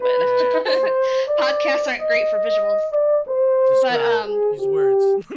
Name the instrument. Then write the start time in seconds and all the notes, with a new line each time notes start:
horn
0.00 B4
0.65 C5
1.27 D5
1.98 D#5
2.92 D5
3.26 C5
3.90 A#4
4.24 G#4
4.57 G4